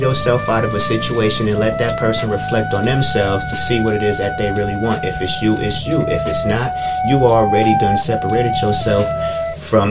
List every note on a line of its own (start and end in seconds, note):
0.00 1.48 D5
1.52 2.25 E5
2.25 5.81 F#5
5.81 6.56 E5
6.58 7.28 F#5
7.28 8.03 G5
8.06 8.80 F#5
8.80 9.55 E5